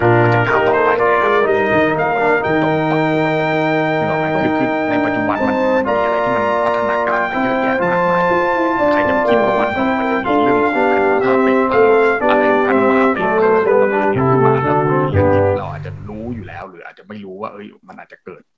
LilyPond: <<
  \new Staff \with { instrumentName = "trumpet" } { \time 4/4 \tempo 4 = 123 ais'4. c''8 d''4 dis''4 | f''4 g''2.~ | g''2. a''4 | ais''2~ ais''8 g''4. |
a''2. g''4~ | g''4 f''2 e''4 | f''4 d''4 e''4 d''8 c''8 | b'4 a'2 g'4 | }
  \new Staff \with { instrumentName = "horn" } { \time 4/4 f'4 g'8 a'8 ais'2~ | ais'1~ | ais'2. c''4 | d''2. c''4~ |
c''2 d''2 | c''8 ais'8 a'4 g'2 | a'4 g'2 a'4~ | a'8 g'4. fis'4 d'4 | }
  \new Staff \with { instrumentName = "trombone" } { \time 4/4 d'4 dis'4 f'4 dis'4~ | dis'8 d'8 dis'2.~ | dis'1 | f'2. e'4 |
f'1 | e'4 f'4 d'4 c'4~ | c'4 d'4 c'4 a4 | b8 d'8 e'8 a8 d'8 c'8 b4 | }
  \new Staff \with { instrumentName = "tuba" } { \time 4/4 ais,4 ais4. gis8 g8 dis8 | ais4 dis2.~ | dis4 dis'4 d'4 c'4 | ais2. c'4 |
f4 f'8 e'8 d'8 c'8 ais4 | c'4 d'4 b4 c'4 | a4 b4 c'4 fis4 | g4 c4 d4 g,4 | }
>>